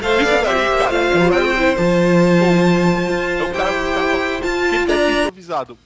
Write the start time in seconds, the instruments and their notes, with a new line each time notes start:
0.00 cello A3, viola A4, violin C5 F5
0.23 cello B3, violin D5
0.42 cello C4, viola G4, violin C5 E5
0.68 cello A#3
0.88 cello A3, viola F4, violin F5
1.13 cello F3
1.31 cello C4, violin G5
1.57 viola E4
1.76 cello F3, viola F4, violin A5
3.09 cello F4
3.52 cello E4, viola G4, violin G5
4.40 viola F4, cello F4, violin A5
4.87 cello D4, violin D5 A#5